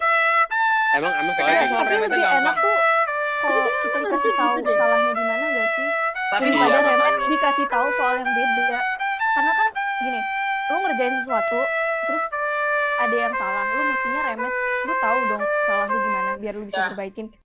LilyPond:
\new Staff \with { instrumentName = "trumpet" } { \time 4/4 \tempo 4 = 117 e''4 a''4 g''2 | fis''4 e''4 d''2 | cis''4 d''4 e''2 | fis''8 e''8 d''4 cis''4 b'4 |
g''4 fis''8 g''8 a''4 g''4~ | g''2 e''2 | d''2 c''2 | b'4 c''4 d''4 c''4 | }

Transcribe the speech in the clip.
Emang emang soalnya kayak soal Tapi remetnya lebih gampang. enak tuh kalau kita dikasih tahu gitu salahnya di mana gak sih? tapi gue makanya. remet dikasih tahu soal yang beda. Karena kan gini, lu ngerjain sesuatu terus ada yang salah, lu mestinya remet, lu tahu dong salah lu di mana biar lu bisa Ya. perbaikin.